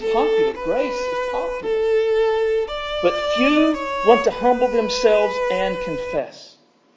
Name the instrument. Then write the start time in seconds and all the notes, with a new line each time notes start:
violin
0.00 A4
0.55 B4
1.62 A4
2.68 D5
3.73 C#5
4.30 B4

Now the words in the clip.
popular. Grace is popular. But few want to humble themselves and confess.